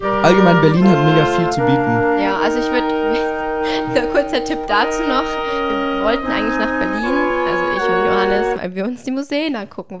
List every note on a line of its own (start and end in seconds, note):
0.00 0.79 G3
0.00 0.77 G4
0.00 0.75 A#4
0.00 0.79 D5
0.75 1.57 A3
0.75 1.56 F4
0.75 1.53 C5
0.81 2.34 F5
1.56 2.34 A#3
1.56 2.34 D4
1.56 4.68 A#4
2.34 4.68 D#3
2.34 4.68 D#4
2.34 6.22 G5
4.68 5.46 D#4
4.68 6.22 A#4
4.68 7.01 D#5
5.46 6.20 C#4
6.20 6.98 C4
6.20 7.00 D#4
6.20 7.76 G#5
7.01 7.79 B3
7.01 7.78 F4
7.01 8.57 C#5
7.76 8.57 A#3
7.76 8.56 F#4
7.76 8.54 F#5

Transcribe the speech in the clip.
Allgemein, Berlin hat mega viel zu bieten. Ja, also ich würde, Der kurzer Tipp dazu noch. Wir wollten eigentlich nach Berlin, also ich und Johannes, weil wir uns die Museen angucken